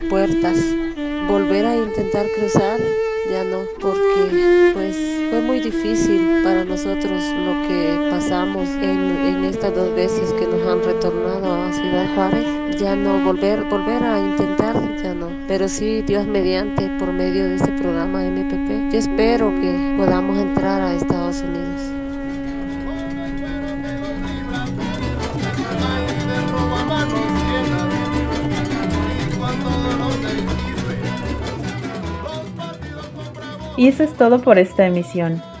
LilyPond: \new Staff \with { instrumentName = "viola" } { \time 4/4 \tempo 4 = 63 e'4 d'4 a'2 | g'8 f'8 dis'4 e'4 d'4~ | d'4 cis'4 a2 | d'4. cis'8 d'2 |
cis'1~ | cis'1~ | cis'2. d'4~ | d'2. cis'4 | }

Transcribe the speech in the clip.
puertas. Volver a intentar cruzar, ya no, porque pues fue muy difícil para nosotros lo que pasamos en, en, estas dos veces que nos han retornado a Ciudad Juárez. Ya no volver, volver a intentar, ya no. Pero sí, Dios mediante, por medio de este programa MPP, yo espero que podamos entrar a Estados Unidos. Y eso es todo por esta emisión.